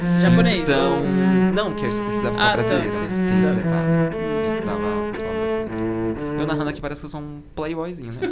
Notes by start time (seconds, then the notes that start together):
0.00 F3
0.53 A#3
1.03 F#3
1.53 G#3
2.54 A3
2.84 G#3
3.08 F#3
3.62 E3
4.12 A3
4.62 G#3
5.17 A3
5.67 A2
6.15 D3